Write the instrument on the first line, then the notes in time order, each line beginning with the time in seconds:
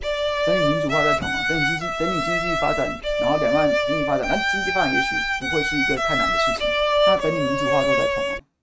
violin
0.02 D5
0.89 E5
1.22 F#5
1.80 E5
3.03 D5
4.22 G5
5.41 F#5
5.96 E5
6.60 D5
7.19 C#5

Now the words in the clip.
等你民主化再统啊，等你经济等你经济发展，然后两岸经济发展，那经济发展也许不会是一个太难的事情。那等你民主化之后再统啊，